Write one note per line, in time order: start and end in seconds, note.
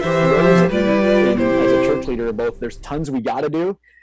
0.00 0.36 E3
0.00 0.71 G4
0.00 0.68 C5
0.00 0.67 E5
0.36 0.69 F3
0.68 1.36 G3
0.68 0.86 F4
0.68 1.36 B4
0.68 1.37 D5
0.86 1.01 E4
1.01 1.35 F4
1.36 2.06 C3
1.36 2.04 E4
1.36 2.06 G4
1.36 2.04 C5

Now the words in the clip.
frozen in as a church leader in both there's tons we got to do